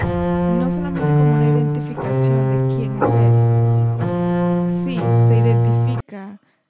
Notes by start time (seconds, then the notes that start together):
0.00 F3
0.98 D3
2.02 C3
3.05 A#2
4.00 F3
5.00 A#2